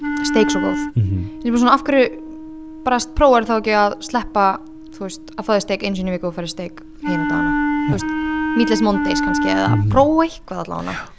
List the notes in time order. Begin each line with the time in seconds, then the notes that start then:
0.00 D4
0.90 D#4
7.01 D4
7.96 D#4
8.90 D4